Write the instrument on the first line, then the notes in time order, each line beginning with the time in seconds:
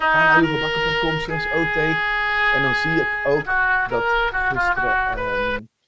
oboe
0.00 D#4
0.42 A#4
1.29 G#4
3.45 F#4
3.90 A#4
4.32 F#4
4.54 F4
4.74 F#4
5.16 B4